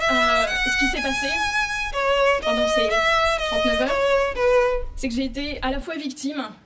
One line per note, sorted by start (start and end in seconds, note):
0.00 0.47 E5
0.47 0.95 F#5
0.96 1.92 G#5
1.92 2.40 C#5
2.42 2.90 D#5
2.90 3.38 E5
3.38 3.86 D#5
3.86 4.34 C#5
4.35 4.83 B4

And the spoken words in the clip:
Euh, ce qui s'est passé pendant ces 39 heures, c'est que j'ai été à la fois victime,